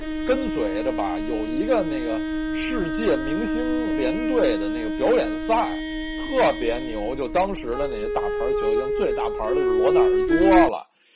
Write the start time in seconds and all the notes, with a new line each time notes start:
0.00 D#4
7.72 G#4
9.44 F#4
10.28 E4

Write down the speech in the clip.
跟随着吧，有一个那个世界明星联队的那个表演赛，特别牛。就当时的那些大牌球星，最大牌的就是罗纳尔多了。